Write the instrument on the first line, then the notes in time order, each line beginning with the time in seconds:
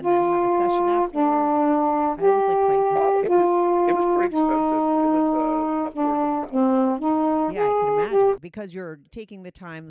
saxophone
0.00 F4
1.10 D4
2.17 G4
3.24 F4
4.29 D#4
5.92 D4
6.49 C4
6.98 D#4
7.53 G#4
8.07 G4